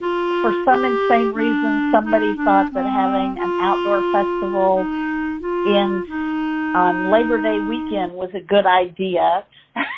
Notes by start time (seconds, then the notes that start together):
0.00 F4
0.68 G4
1.34 D4
2.02 D#4
2.35 D4
2.71 C4
3.36 F4
4.73 D#4
5.40 F4
6.06 D#4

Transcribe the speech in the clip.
for some insane reason. Somebody thought that having an outdoor festival in on Labor Day weekend was a good idea.